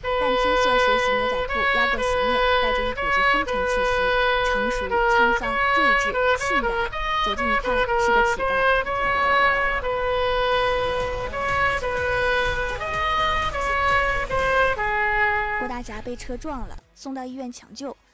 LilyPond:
\new Staff \with { instrumentName = "oboe" } { \time 4/4 \tempo 4 = 122 b'2. cis''4 | b'2 cis''4 b'4~ | b'2 ais'4 cis''4~ | cis''8 b'8 cis''8 ais'8 dis''4 cis''8 b'8 |
ais'4 c''4 cis''2 | b'2. cis''4 | b'2 dis''4. cis''8~ | cis''4 c''4 gis'2 | }